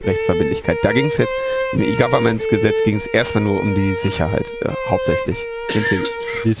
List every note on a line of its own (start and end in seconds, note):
0.02 0.61 A4
0.63 1.18 A#4
1.18 1.76 C5
1.76 2.35 A#4
2.38 2.91 A4
2.91 4.67 A#4
4.68 5.27 C5
5.30 6.48 A#4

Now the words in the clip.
Rechtsverbindlichkeit. Da ging's jetzt, im E-Governments-Gesetz ging es erstmal nur um die Sicherheit, äh, hauptsächlich. Die, ist